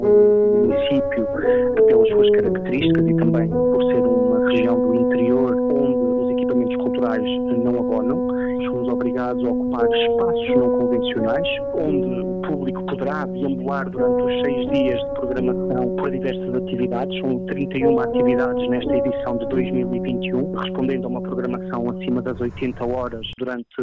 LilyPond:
\new Staff \with { instrumentName = "tuba" } { \time 4/4 \tempo 4 = 86 gis4 cis'4 b8 a8 gis8 fis8 | e4 b2.~ | b1~ | b2 ais4 b4 |
cis'4 fis2. | b4 cis'4 fis2~ | fis4. ais8 b4 cis'4 | fis1 | }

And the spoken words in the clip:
um município que, pelas suas características e também por ser uma região do interior onde os equipamentos culturais não abonam. Somos obrigados a ocupar espaços não convencionais, onde o público poderá deambular durante os seis dias de programação por diversas atividades. São 31 atividades nesta edição de 2021, respondendo a uma programação acima das 80 horas durante